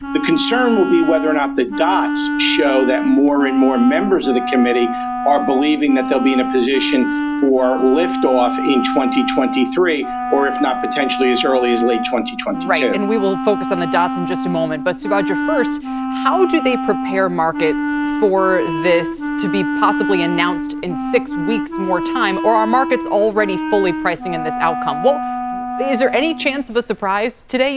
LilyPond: \new Staff \with { instrumentName = "clarinet" } { \time 4/4 \tempo 4 = 72 cis'2 d'2 | c'4 b2 c'4 | d'4 c'2. | b2. c'4~ |
c'2 d'4 c'4~ | c'4 d'4 e'4 d'4~ | d'4 c'8 d'8 e'2 | dis'4 b2. | }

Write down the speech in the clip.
The concern will be whether or not the dots show that more and more members of the committee are believing that they'll be in a position for liftoff in 2023, or if not potentially as early as late 2022. Right, and we will focus on the dots in just a moment. But Subhadra, first, how do they prepare markets for this to be possibly announced in six weeks more time, or are markets already fully pricing in this outcome? Well, is there any chance of a surprise today?